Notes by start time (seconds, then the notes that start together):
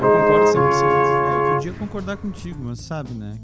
0.00 G#3 D#4 G#4 C5
0.54 C#3 F4 C#5